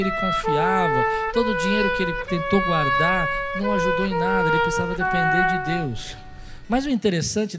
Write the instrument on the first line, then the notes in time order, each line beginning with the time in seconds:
oboe
0.00 E5
0.43 A4
1.33 B4
2.26 C#5
3.62 B4
4.10 A#4
4.98 F#4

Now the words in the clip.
ele confiava, todo o dinheiro que ele tentou guardar, não ajudou em nada, ele precisava depender de Deus. Mas o interessante